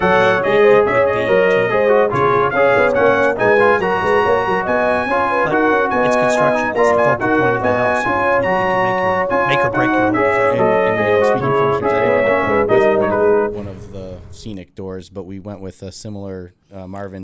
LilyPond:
<<
  \new Staff \with { instrumentName = "trumpet" } { \time 4/4 \tempo 4 = 142 fis''4 dis''4 e''8 dis''4.~ | dis''4 cis''4 f''4 fis''4 | gis''4 ais''2 gis''4~ | gis''4 fis''4 gis''2 |
ais''8 gis''8 fis''4 gis''2 | ais''2 gis''4 fis''4 | e''4 dis''2 cis''4 | e''2 dis''8. cis''16 b'4 | }
  \new Staff \with { instrumentName = "horn" } { \time 4/4 cis''4. c''8 cis''2 | c''4 gis'4 cis''2 | b'4 ais'8 b'8 cis''8 ais'8 dis''4 | cis''8 b'8 ais'4 dis''2 |
d''4 ais'4 dis''4 cis''4~ | cis''2.~ cis''8 c''8 | cis''2 c''4 gis'4 | cis''4. b'8 ais'4 gis'4 | }
  \new Staff \with { instrumentName = "trombone" } { \time 4/4 a'4 gis'2 ais'4 | gis'8 fis'8 f'4 gis'4 cis'4 | dis'8 f'8 fis'2. | f'4 fis'2 f'8 dis'8 |
f'4 fis'2 f'4 | fis'2 f'4 fis'4 | gis'4 a'4 gis'8 fis'8 e'4 | gis'4 cis'4 dis'2 | }
  \new Staff \with { instrumentName = "tuba" } { \time 4/4 fis4 gis4 cis'4 fis4 | gis4 cis4 cis'8 b8 ais4 | gis4 fis8 gis8 ais8 fis8 b4 | cis'4 dis'8 cis'8 b2 |
ais4 dis'8 cis'8 b4 cis'4 | fis2 cis'4 dis'4 | cis'4 fis4 gis4 cis4 | cis'8 b8 ais8 gis8 g4 gis4 | }
>>